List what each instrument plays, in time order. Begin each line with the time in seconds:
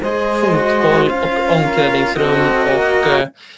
0.00 cello G#3 G#4, saxophone C5, violin D#5
0.54 cello F#4
1.07 cello C#4 F4, violin F5
1.61 saxophone A#4
2.15 cello C4 F#4, saxophone A4, violin D#5
2.68 cello A#3, saxophone A#4